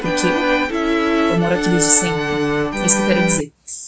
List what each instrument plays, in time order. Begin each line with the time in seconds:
0.00 cello B3, viola D4, violin B4 G5
0.68 cello C#4, viola E4, violin A4 E5
1.36 viola D4, cello D4, violin F#5
2.05 cello D3
2.71 cello G3, violin B4 G5